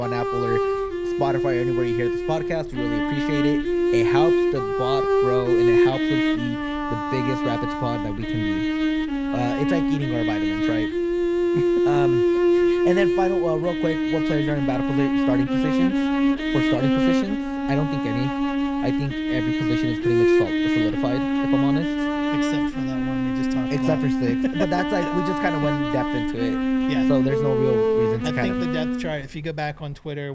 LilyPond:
\new Staff \with { instrumentName = "viola" } { \time 4/4 \tempo 4 = 66 g'4 f'2 d'4 | f'4 g'4 f'8 dis'8 d'4~ | d'4 dis'4 cis'4 dis'4 | f'2. dis'4 |
cis'4 c'8 cis'8 dis'8 c'8 cis'4~ | cis'4 dis'4 f'8 dis'8 cis'4 | d'4 c'2 d'4~ | d'4 c'4 a4 b4 | }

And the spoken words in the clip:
on Apple or Spotify or anywhere you hear this podcast. We really appreciate it. It helps the bot grow and it helps us be the biggest Rapids pod that we can be. Uh, it's like eating our vitamins, right? um, and then final, well, real quick, what players are in battle posi- starting positions? For starting positions, I don't think any. I think every position is pretty much sol- solidified. If I'm honest, Except for that one we just talked about. except about. for six. but that's like we just kind of went in depth into it. Yeah. So there's no real reason to I think of. the depth chart, if you go back on Twitter,